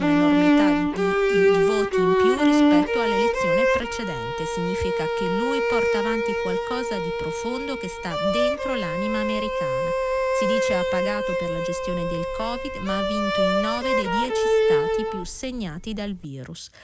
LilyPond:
\new Staff \with { instrumentName = "violin" } { \time 4/4 \tempo 4 = 126 d'2 g'2 | fis'4 d'4 ais'4 c''4 | ais'1~ | ais'1~ |
ais'4 d''4 c''2~ | c''1~ | c''2. d''4~ | d''4 c''8 ais'8 a'2 | }